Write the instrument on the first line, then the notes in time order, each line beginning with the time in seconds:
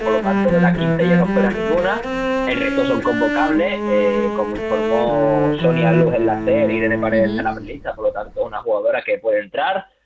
cello
0.00 A3
0.23 G3
0.49 F3
0.77 E3
1.00 F3
1.25 G3
1.53 A3
1.78 A#3
2.03 C4
2.51 C#4
3.03 D4
3.54 G#3
4.56 A3
5.07 D3
5.60 E3
6.10 A2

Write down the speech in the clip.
Por lo tanto, de las 15 ya no espera ninguna. El resto son convocables, eh, como informó Sonia Luz en la serie, Irene Paredes en la prelista, por lo tanto, una jugadora que puede entrar